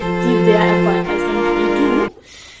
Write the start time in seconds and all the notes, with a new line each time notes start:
0.00 F3 F4 A4 C5
1.03 A#3 D4 F4 A#4
1.56 G#3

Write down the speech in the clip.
gibt, die sehr erfolgreich sind wie du.